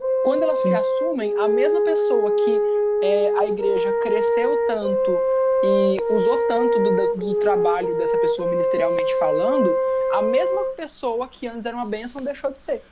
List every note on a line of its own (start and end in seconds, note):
0.00 1.19 C5
1.19 3.58 G#4
3.58 4.78 A#4
4.81 5.97 C5
5.97 7.17 A#4
7.18 7.78 G#4
7.79 8.37 A#4
8.37 10.77 C5